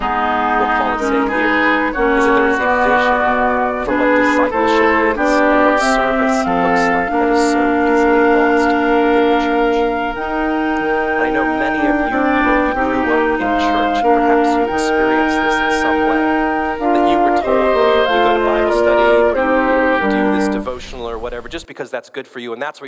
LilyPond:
<<
  \new Staff \with { instrumentName = "flute" } { \time 4/4 \tempo 4 = 93 gis'4. ais'8 b'4 cis''4 | d''2 b'4 c''4 | d''4 e''4 f''2~ | f''2.~ f''8. g''16~ |
g''1~ | g''8. f''2 g''4~ g''16~ | g''2 f''4 dis''4 | f''8 dis''8 d''4 c''4 ais'4 | }
  \new Staff \with { instrumentName = "oboe" } { \time 4/4 dis'2 gis'4 fis'4~ | fis'2 gis'4 a'4 | g'2 a'4 ais'4~ | ais'1~ |
ais'2~ ais'8. d''4 g'16~ | g'8. c''4 ais'2~ ais'16~ | ais'2. c''4~ | c''4 ais'4 g'2 | }
  \new Staff \with { instrumentName = "clarinet" } { \time 4/4 b4. cis'8 dis'4 cis'4 | b2 d'4 e'4 | d'4 c'2 d'4~ | d'2.~ d'8. dis'16~ |
dis'2~ dis'8. d'4 dis'16~ | dis'4.~ dis'16 d'4 dis'4~ dis'16~ | dis'2 f'4 g'4 | f'2 dis'4 d'4 | }
  \new Staff \with { instrumentName = "bassoon" } { \time 4/4 gis2. ais4 | b4 b,4 b4 a4 | b4 c'4 f4 ais4~ | ais2.~ ais8. dis'16~ |
dis'8. dis4 dis'8 d'8 c'8 b8 c'16~ | c'16 ais8 gis4 ais4 dis4~ dis16~ | dis4 dis'4 d'4 c'8 ais8 | a4 ais4 c'4 g4 | }
>>